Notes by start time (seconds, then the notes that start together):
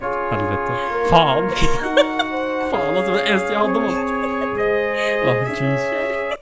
0.00 C#4 F4 G#4 C#5
0.89 A#3 A#4
1.80 D#4 F#4 F#5
2.30 C5
2.72 C#4 G#4 C#5 F5
3.61 C4 C#5
4.52 G#3 C5 D#5
5.44 C#4 C#5 E5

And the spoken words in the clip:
Helvete. Faen! Faen, altså. Det var det eneste jeg hadde, mann. Ah, jeez.